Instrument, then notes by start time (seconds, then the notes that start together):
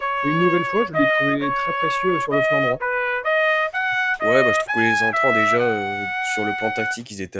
trumpet
0.00 C#5
0.93 D#5
1.40 C#5
2.30 D#5
2.80 B4
3.24 D#5
3.73 F#5
4.19 D#5
4.67 G#5
5.12 E5
5.59 F#5